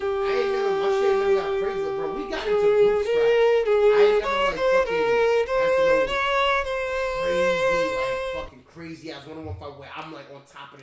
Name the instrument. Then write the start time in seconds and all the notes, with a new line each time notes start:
violin
0.00 G4
2.45 G#4
3.05 A#4
3.65 G#4
4.23 C#5
4.56 C5
4.85 A#4
5.46 C5
6.07 C#5
6.64 C5